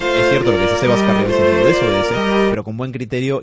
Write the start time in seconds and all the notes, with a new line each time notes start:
0.00 A3 F4 C5 F5
0.42 A#3 A#4 D5
0.84 G3 G4 D#5
1.25 A3 F4 C5
1.67 A#3 D5
1.90 A#4
2.11 G3 G4 D#5